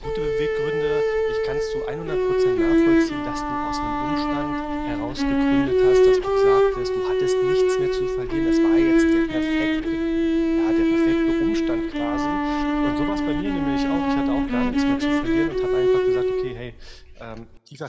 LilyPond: \new Staff \with { instrumentName = "viola" } { \time 4/4 \tempo 4 = 116 a'1 | fis'4 e'4 d'2~ | d'2 cis'4 fis'4 | g'4 fis'2. |
e'2 dis'4 e'4~ | e'2. d'4~ | d'2 cis'2 | b8 cis'8 d'8 e'8 fis'2 | }